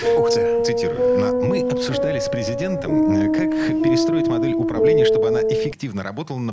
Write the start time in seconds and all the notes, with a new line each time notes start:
0.02 A#3
0.96 B3
1.90 C#4
2.87 D#4
3.79 E4
4.75 A3